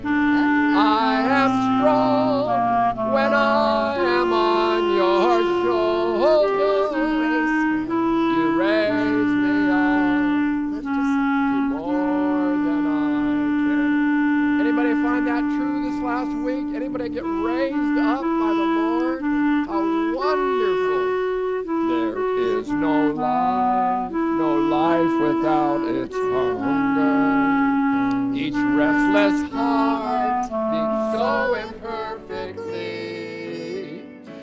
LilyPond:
\new Staff \with { instrumentName = "clarinet" } { \time 4/4 \tempo 4 = 61 d'4 c'4. ais8 a4 | f'2~ f'8 g'8 dis'4 | e'4 d'2 cis'4 | d'1~ |
d'4. e'8 d'8 e'4 d'8 | e'8 fis'4. e'8 fis'8 d'8 b8~ | b8 e'2 fis'8 cis'4~ | cis'4 d'4 cis'8 b8 a4 | }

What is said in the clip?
I am strong when I am on your shoulder. raise me up. You raise me up Lift us up. To more than I can. Anybody find that true this last week? Anybody get raised up by the Lord? How wonderful. There is no life, no life without its hunger. Each restless heart beats so imperfectly.